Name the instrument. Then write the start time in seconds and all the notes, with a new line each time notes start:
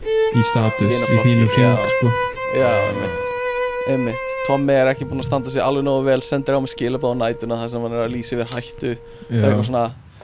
violin
0.04 A4
0.32 A#4
0.62 C5
1.45 B4
1.74 C5
2.03 B4
2.35 C5
2.92 B4
4.10 C5
4.65 A#4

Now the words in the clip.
í status í Vinaflokki, þínum hring sko. já, einmitt. Einmitt, Tommy er ekki búin að standa sér alveg nógu vel sendir á mig skilabáð á nætuna þar sem hann er að lýsa yfir hættu eitthvað svona.